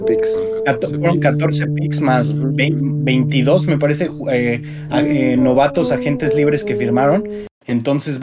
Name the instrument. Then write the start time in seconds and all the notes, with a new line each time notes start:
tuba
0.00 A3
0.83 D3
4.91 D4
5.37 C#4
5.79 B3
6.22 A3
6.60 G#3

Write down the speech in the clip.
picks. Fueron 14, picks. más 22, me parece, eh, eh, novatos, agentes libres que firmaron. Entonces